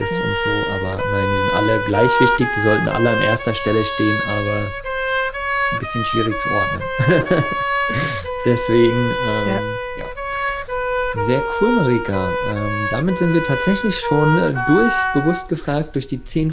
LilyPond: \new Staff \with { instrumentName = "oboe" } { \time 4/4 \tempo 4 = 124 ais'2 b'2 | ais'4 gis'4 c''4 cis''4~ | cis''2 c''4 cis''4 | dis''4 cis''4 c''4 cis''4~ |
cis''4 b'2.~ | b'4 cis''4 b'4 ais'4~ | ais'4 b'4 cis''4 b'4~ | b'4 ais'4 fis'2 | }